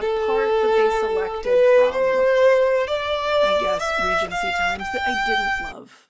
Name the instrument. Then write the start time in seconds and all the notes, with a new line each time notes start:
violin
0.00 A4
1.44 B4
1.91 C5
2.87 D5
3.79 E5
4.31 F5
4.78 G5